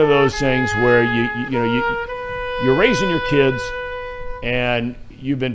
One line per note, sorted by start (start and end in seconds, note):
0.00 0.30 A4
0.32 1.50 G#4
1.53 2.07 A#4
2.07 4.45 B4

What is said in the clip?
of those things where you you, you know you you're raising your kids, and you've been